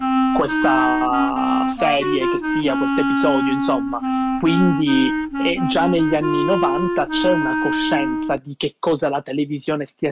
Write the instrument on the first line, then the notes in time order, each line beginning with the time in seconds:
clarinet
0.00 C4
0.45 D#4
1.09 C#4
1.32 C4
1.76 A#3
1.99 F#4
2.19 F4
2.40 D#4
2.64 C#4
3.98 C4
4.42 C#4
4.83 D#4
5.30 C#4
5.52 C4
5.74 C#4
5.95 D#4
6.19 F4
7.05 D#4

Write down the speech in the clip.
questa serie, che sia questo episodio, insomma. Quindi eh, già negli anni 90 c'è una coscienza di che cosa la televisione stia